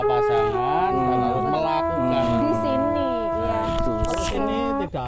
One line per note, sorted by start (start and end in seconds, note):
0.00 0.53 G#4
0.53 1.61 F#4
1.61 4.33 E4
4.33 4.88 C#4